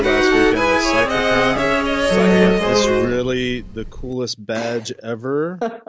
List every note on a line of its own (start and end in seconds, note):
0.00 0.54 D#4
0.00 0.56 F#4
0.00 0.26 B4
0.00 0.54 F#5
0.31 0.55 A4
0.54 1.03 E4
0.54 2.09 G#4
0.54 0.81 B4
0.54 1.07 G#5
0.83 1.08 C#5
1.03 1.55 C4
1.03 1.57 D#5
1.10 1.57 F#5
1.57 2.08 C#4
1.57 2.59 C#5
1.57 1.83 E5
1.85 3.13 D#5
2.09 2.57 F#3
2.09 2.61 A4
2.57 3.08 G#3
2.57 2.84 G#4
2.57 3.12 C5
2.84 3.09 F#4